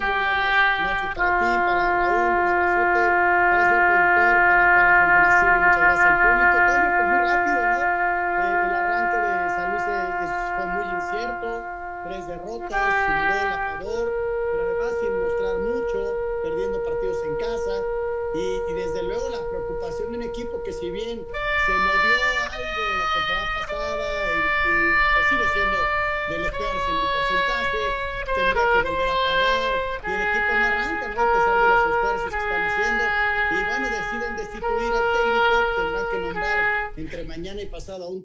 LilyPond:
\new Staff \with { instrumentName = "oboe" } { \time 4/4 \tempo 4 = 52 g'4 f'2.~ | f'1~ | f'2. g'4 | ais'1~ |
ais'2~ ais'8 d''4 dis''8~ | dis''8 d''2~ d''8 cis''4~ | cis''8 c''16 ais'16 c''4 gis'4 ais'4 | gis'2 ais'4. gis'8 | }